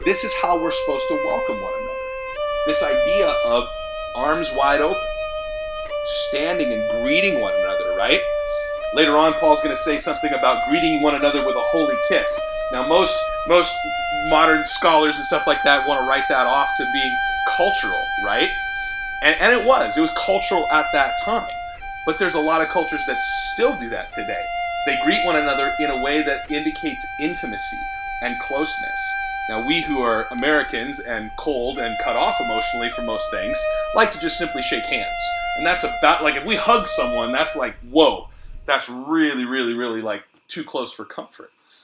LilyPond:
\new Staff \with { instrumentName = "violin" } { \time 4/4 \tempo 4 = 51 c''2 d''4 dis''4~ | dis''4 d''2~ d''8 dis''8~ | dis''8 f''4 d''4 dis''4 f''8~ | f''8 g''2.~ g''8~ |
g''8 f''2 g''4.~ | g''8 f''2 g''4.~ | g''2. f''4 | dis''4 f''2 dis''4 | }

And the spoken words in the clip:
This is how we're supposed to welcome one another. This idea of arms wide open, standing and greeting one another, right? Later on, Paul's going to say something about greeting one another with a holy kiss. Now, most most modern scholars and stuff like that want to write that off to being cultural, right? And, and it was. It was cultural at that time. But there's a lot of cultures that still do that today. They greet one another in a way that indicates intimacy and closeness. Now, we who are Americans and cold and cut off emotionally from most things like to just simply shake hands. And that's about like if we hug someone, that's like, whoa, that's really, really, really like too close for comfort.